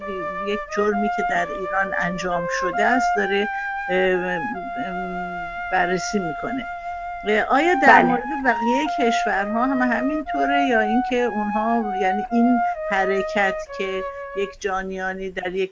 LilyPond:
\new Staff \with { instrumentName = "flute" } { \time 4/4 \tempo 4 = 132 d''4. dis''8 f''4 d''4~ | d''4 c''4 f''4 g''4~ | g''4 gis''4 f''2~ | f''1~ |
f''8 g''4. gis''8 ais''4 f''8~ | f''8 dis''2 f''4 fis''8~ | fis''8 gis''4. fis''4 f''4 | dis''2 cis''2 | }